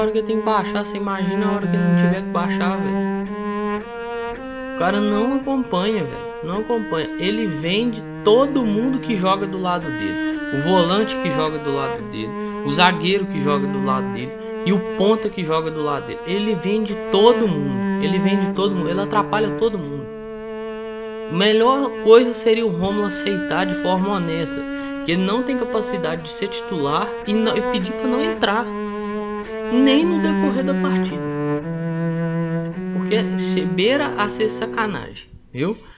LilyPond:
\new Staff \with { instrumentName = "cello" } { \time 4/4 \tempo 4 = 55 gis4 g8 f8 g4 gis8 ais8 | c'4 ais4 dis'4 dis4~ | dis4 dis'8 d'8 c'8 ais8 gis4 | g4 a4 ais4. a8 |
g4 d4 a2~ | a4 d'4 cis'4 b4 | ais4 b8 a8 gis4 a8 g8 | fis8 d8 e4 fis4 b,4 | }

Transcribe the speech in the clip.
hora que tem que baixar. Você imagina a hora que não tiver que baixar, velho. O cara não acompanha, velho. Não acompanha. Ele vende todo mundo que joga do lado dele. O volante que joga do lado dele. O zagueiro que joga do lado dele. E o ponta que joga do lado dele. Ele vende todo mundo. Ele vende todo mundo. Ele atrapalha todo mundo. Melhor coisa seria o Romulo aceitar de forma honesta que ele não tem capacidade de ser titular e, não, e pedir para não entrar nem no decorrer da partida. Porque beira a ser sacanagem, viu?